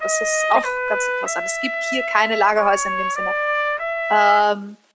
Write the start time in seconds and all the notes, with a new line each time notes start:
0.00 D#5
0.63 B4
1.25 E5
2.56 C#5
3.15 D5
3.79 E5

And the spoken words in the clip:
Das ist auch ganz interessant. Es gibt hier keine Lagerhäuser in dem Sinne. Ähm,